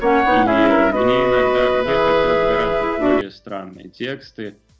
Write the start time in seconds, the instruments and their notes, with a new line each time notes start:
0.00 bassoon A#3, clarinet C#4, oboe C#5, flute F#5
0.24 bassoon B3, clarinet D#4
0.44 bassoon C#4, clarinet E4, oboe G#4, flute E5
0.69 oboe A#4
0.91 bassoon B3, clarinet F#4, oboe B4, flute D#5
1.84 bassoon E3, clarinet G#4, flute E5
2.79 bassoon E4
3.00 bassoon D4, clarinet F#4